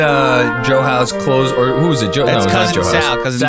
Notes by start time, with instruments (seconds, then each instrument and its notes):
0.00 bassoon A#3, clarinet D4, oboe F4, flute A#4
0.53 bassoon A3, clarinet C4, flute C5
1.06 bassoon G3, clarinet G4, oboe A#4, flute D5
1.35 bassoon F3
1.63 bassoon D#3, flute D#5
2.18 bassoon A3, clarinet F4, oboe C5, flute F5
2.72 bassoon A#3, oboe A#4, flute D5